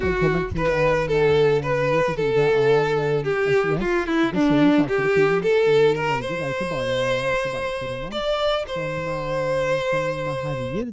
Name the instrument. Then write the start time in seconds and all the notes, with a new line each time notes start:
violin
0.00 F#4
0.57 B4
1.07 A4
1.62 B4
2.16 A4
3.23 G4
3.80 F4
4.06 E4
4.33 D4
4.87 G4
5.42 A4
5.95 A#4
6.21 C5
8.11 D5
8.67 C5